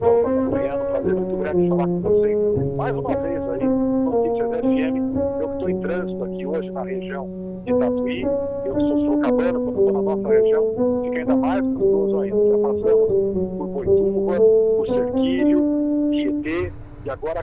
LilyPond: \new Staff \with { instrumentName = "tuba" } { \time 4/4 \tempo 4 = 117 ais8 c'8 cis'4 fis4 f4 | gis4 cis4 cis'4 c'4 | ais4 c'4 cis'4 fis4~ | fis2. b4 |
cis'4 d'4 b4 g4 | a4 b4 c'4 g4 | gis4 a8 g8 fis4 g4 | a4 b8 c'8 d'2 | }